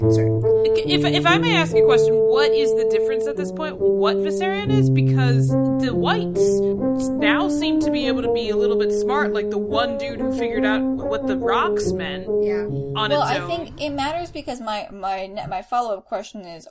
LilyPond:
\new Staff \with { instrumentName = "tuba" } { \time 4/4 \tempo 4 = 142 a,4 a4 d4 e4 | a1 | fis4 g2 c4~ | c4 c'4 f4 g4 |
c'4 d'4 dis'8 d'8 c'8 ais8 | gis2. cis'4 | c'8 ais8 c'4 cis'8 c'8 ais8 gis8 | fis4 gis4 cis2 | }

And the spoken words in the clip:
concern. If if I may ask a question, what is the difference at this point? What Viserion is? Because the wights now seem to be able to be a little bit smart, like the one dude who figured out what the rocks meant Yeah. on well, its I think it matters because my my my follow up question is,